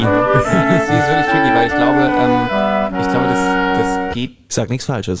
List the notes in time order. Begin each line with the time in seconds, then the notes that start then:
0.00 B3 D4 F#4 D5
0.20 D4 G4
0.43 A3 C#4 A4 E5
0.85 D4 F#5
1.25 C#4 E4 G5
1.64 D4 F#5
2.06 B3 B4
2.48 G3 B3 E5
2.88 F#3 C#4 A#4 F#5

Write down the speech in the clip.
Frage. Ja, die ist, die ist wirklich tricky, weil ich glaube, ähm, ich glaube, das, das geht sag nichts Falsches.